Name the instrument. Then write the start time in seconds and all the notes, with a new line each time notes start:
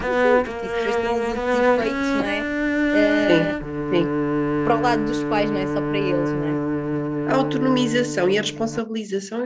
cello
0.00 B3
0.46 A#3
1.35 B3
1.82 C#4
2.25 D4
3.61 D3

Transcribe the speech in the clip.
Pois sim, porque isso depois tem os outros efeitos, não é? Uh, sim, sim. Para o lado dos pais, não é só para eles, não é? A autonomização e a responsabilização,